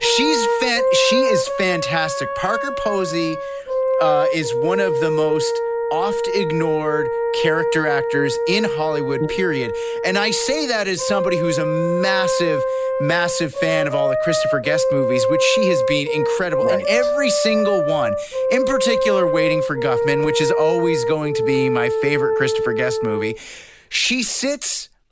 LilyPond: \new Staff \with { instrumentName = "horn" } { \time 4/4 \tempo 4 = 82 ais'4 c''4 cis''2~ | cis''4 c''4 ais'2~ | ais'1~ | ais'2. c''4~ |
c''2~ c''8 cis''8 dis''4 | c''2 ais'8 c''8 d''4~ | d''4 c''2 ais'4~ | ais'4 a'2. | }